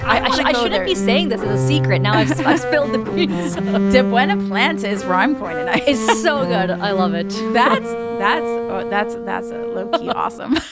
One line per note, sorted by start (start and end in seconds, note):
0.00 0.92 C4
0.92 1.40 G3
1.44 2.36 C3
2.36 2.57 C4
2.57 2.81 B3
2.82 3.06 A3
3.09 3.30 G3
3.30 3.53 F3
3.55 4.96 G3
4.98 5.45 C4
5.47 5.90 B3
5.90 6.37 A3
6.38 6.86 F3
6.86 7.33 G3
7.33 7.80 A3
7.80 10.39 A#3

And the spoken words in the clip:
I I, I, sh- I shouldn't there. be saying this as a secret. Now I've, I've spilled the beans. De Buena Planta is where I'm going tonight. it's so good. I love it. that's that's oh, that's that's a low key awesome.